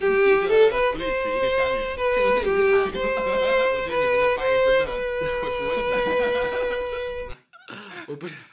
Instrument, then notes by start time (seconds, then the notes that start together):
violin
0.00 G4
0.49 A4
0.71 B4
0.99 C5
1.96 B4
2.43 G4
2.94 C5
3.89 B4
4.39 C5
4.85 B4